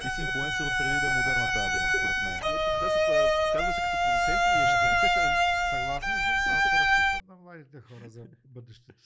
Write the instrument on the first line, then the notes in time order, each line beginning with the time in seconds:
violin
0.00 F#5
2.42 D#5
3.58 F5
6.02 G5